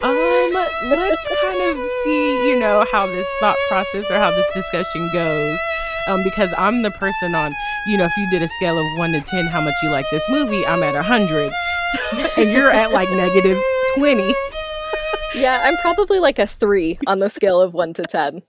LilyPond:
\new Staff \with { instrumentName = "violin" } { \time 4/4 \tempo 4 = 120 b'4 e''4. d''8 cis''8 b'8~ | b'2 cis''2 | d''4 e''2.~ | e''2 a''4 gis''4~ |
gis''4 ais''4 gis''8 fis''8 f''4 | dis''4 cis''4 dis''4 f''4 | dis''2 cis''4 c''4 | cis''4 dis''2 f''4 | }